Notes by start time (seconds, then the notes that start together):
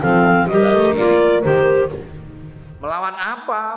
0.00 F3 C4 A4 F5
0.47 G3 G4 A#4 D#5
0.73 A3
0.96 A#3 F4 D5
1.42 D#3 G4 C5